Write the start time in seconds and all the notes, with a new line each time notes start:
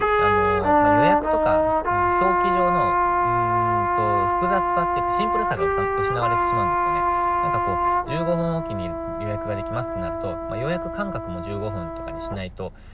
0.00 G#4
0.63 D4
1.23 D#4
1.84 F4
5.56 G4
6.21 F4
8.05 E4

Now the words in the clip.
あのまあ、予約とか、表記上のうーんと、複雑さっていうかシンプルさが失われてしまうんですよね。なんかこう、15分おきに予約ができますってなると、まあ、予約間隔も15分とかにしないと、